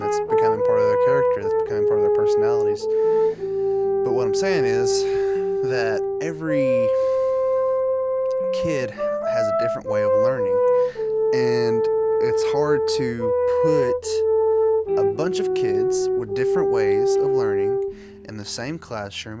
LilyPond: \new Staff \with { instrumentName = "horn" } { \time 4/4 \tempo 4 = 107 gis'8 a'8 b'4. a'8 gis'4~ | gis'4 a'4 g'2~ | g'2.~ g'8 c''8~ | c''1 |
d''8 e''4 c''4 b'4 a'8~ | a'2.~ a'8 b'8~ | b'4 a'4. g'8 fis'4~ | fis'4 g'2. | }